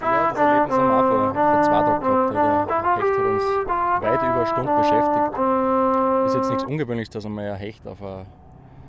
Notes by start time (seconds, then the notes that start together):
0.01 E4
0.35 D4
0.68 C4
1.34 D4
2.01 C4
2.33 D4
2.68 E4
2.83 F4
2.99 G4
3.68 F4
4.02 E4
4.65 D4
5.35 C4